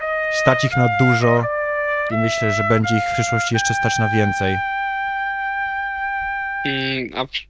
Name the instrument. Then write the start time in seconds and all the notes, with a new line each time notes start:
trumpet
0.00 D#5
0.71 F5
1.21 D#5
1.42 D5
2.10 E5
2.83 F5
3.53 G5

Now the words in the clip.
stać ich na dużo i myślę, że będzie ich w przyszłości jeszcze stać na więcej. Mm, A